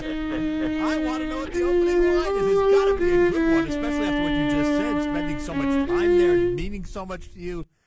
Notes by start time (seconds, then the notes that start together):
0.00 D#4
1.53 F4
2.24 G4
2.98 F4
3.34 E4
3.67 D4
5.52 C#4
5.87 F4